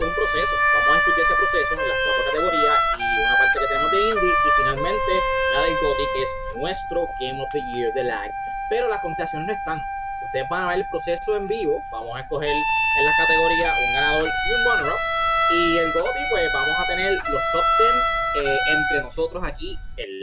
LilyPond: \new Staff \with { instrumentName = "oboe" } { \time 4/4 \tempo 4 = 101 d''2. c''4 | e''4 g''4 e''4 d''4 | c''2. g''4~ | g''1~ |
g''1~ | g''4 a''2 g''4 | fis''4 e''2 fis''4~ | fis''4 e''2 fis''4 | }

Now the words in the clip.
es un proceso. Vamos a discutir ese proceso en las cuatro categorías y una parte que tenemos de indie y finalmente la del que es nuestro Game of the Year de lag. Pero las contestaciones no están. Ustedes van a ver el proceso en vivo. Vamos a escoger en las categorías un ganador y un runner-up. Y el GOTY, pues vamos a tener los top 10 eh, entre nosotros aquí en